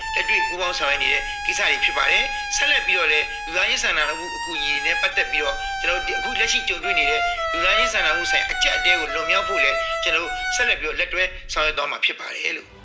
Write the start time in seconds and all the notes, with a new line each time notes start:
0.00 A5
0.59 G#5
3.99 A#5
4.54 G#5
5.11 G5
6.82 F5
7.36 E5
7.93 G5
8.51 F#5
9.07 E5
10.21 F#5